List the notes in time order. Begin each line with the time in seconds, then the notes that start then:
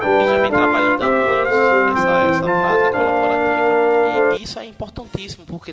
0.00 G3 D4 B4 G5
0.26 E4
0.49 D4 F4 A4 F5
0.74 B4
0.97 C4 G4 C5 E5
1.26 A#3
1.44 A3 C4 F5
1.70 G3
1.94 F3 G5
2.21 E3
2.43 F3 F4 A5
2.68 A3
2.92 A#3 D4 F5
3.41 A#4
4.13 A3 C5